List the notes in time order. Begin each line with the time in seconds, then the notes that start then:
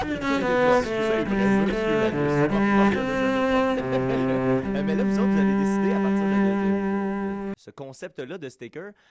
0.01 D4
0.22 C#4
0.41 B3
0.84 A3
1.26 G3
1.71 A3
2.12 D3
2.49 G3
2.94 C4
3.79 C3
4.64 G3